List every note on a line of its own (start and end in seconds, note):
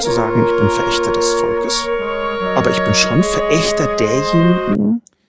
0.00 1.97 A#3
0.00 1.62 F4
0.00 1.60 A#4
0.00 2.42 C#5
1.62 3.18 A#4
1.62 3.97 C#5
1.98 2.37 G#3
2.39 3.17 F#3
2.39 4.75 D#5
3.17 4.75 G#3
3.17 4.37 G#4
3.97 4.75 C5
4.37 4.75 F#4